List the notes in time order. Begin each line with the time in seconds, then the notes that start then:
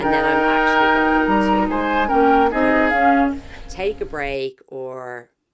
0.00 D#4 A#4 G5
1.26 G3 A#5
1.68 G#3 C5 G#5
2.07 A#3 C#4 A#4 G5
2.50 C4 D#4 G#4 D#5
2.88 C#4 F5